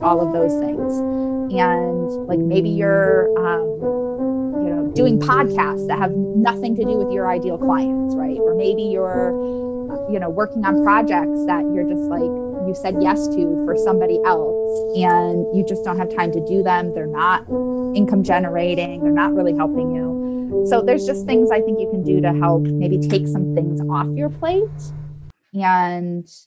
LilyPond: \new Staff \with { instrumentName = "tuba" } { \time 4/4 \tempo 4 = 79 e'8 d'8 c'4 b4 e4 | a4 b8 c'8 d'8 d8 g4~ | g4 b4 c'4 a4 | b4 cis'4 d'2 |
b8 cis'8 d'4 a2~ | a2. b4 | cis'4 d'4 b4 g4 | a4 d2. | }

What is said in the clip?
All of those things. And like maybe you're um you know doing podcasts that have nothing to do with your ideal clients right? Or maybe you're you know working on projects that you're just like you said yes to for somebody else and you just don't have time to do them. They're not income generating. They're not really helping you. So there's just things i think you can do to help maybe take some things off your plate. And